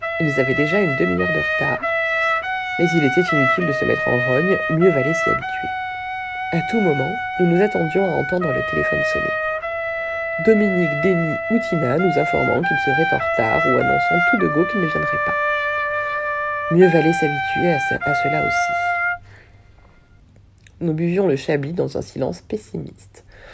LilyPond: \new Staff \with { instrumentName = "trumpet" } { \time 4/4 \tempo 4 = 100 e''2 dis''4 e''4 | fis''4. e''8 dis''2 | e''4 fis''2.~ | fis''2 dis''2 |
e''1 | f''4 g''4 e''4 f''4 | d''1 | g''2 f''2 | }